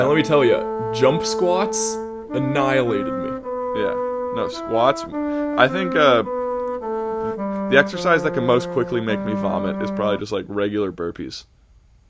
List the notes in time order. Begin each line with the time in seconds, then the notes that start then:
0.00 A3
2.27 D4
2.84 C4
3.42 B3
4.51 E4
5.10 D4
5.66 C4
6.23 B3
6.80 A3
7.36 G3
7.91 F3
9.06 G3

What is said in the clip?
And let me tell you, jump squats annihilated me. Yeah. No, squats. I think uh, the exercise that can most quickly make me vomit is probably just like regular burpees.